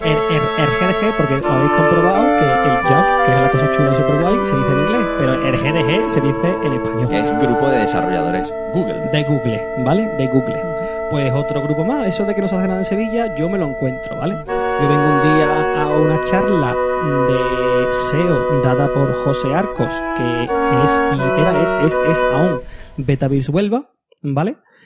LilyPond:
<<
  \new Staff \with { instrumentName = "flute" } { \time 4/4 \tempo 4 = 85 e''2 d''4 f''4 | g''8 f''8 e''4 d''2 | cis''2 fis''2 | e''1~ |
e''1~ | e''8 fis''2 dis''4.~ | dis''1 | gis''4 fis''4 e''4 dis''4 | }
  \new Staff \with { instrumentName = "oboe" } { \time 4/4 cis''2 a'4 d''4~ | d''4. c''8 b'2 | a'1~ | a'1~ |
a'1~ | a'8 cis''2 b'4.~ | b'1~ | b'4 cis''4 b'8 ais'8 b'4 | }
  \new Staff \with { instrumentName = "clarinet" } { \time 4/4 a'2 f'4 a'4 | g'2~ g'8 fis'8 e'4~ | e'2 d'2 | cis'1~ |
cis'1~ | cis'8 fis'2.~ fis'8~ | fis'1 | e'4 cis'4 fis'2 | }
  \new Staff \with { instrumentName = "bassoon" } { \time 4/4 a2 d4 d'8 c'8 | b4 c'4 g4 gis4 | a4 a,4 d2 | a1~ |
a1~ | a8 ais2 b4.~ | b1 | e'4 ais4 fis4 b4 | }
>>